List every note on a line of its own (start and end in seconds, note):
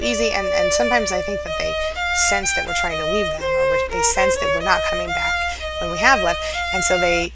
0.01 1.45 D5
1.45 1.94 D#5
1.95 2.42 F5
2.42 2.66 G5
2.67 2.89 F5
2.89 3.38 D#5
3.40 3.88 C5
3.89 4.13 A#4
4.14 4.36 C5
4.36 4.60 C#5
4.60 5.07 D#5
5.07 5.55 F5
5.59 6.52 D#5
6.52 7.25 F5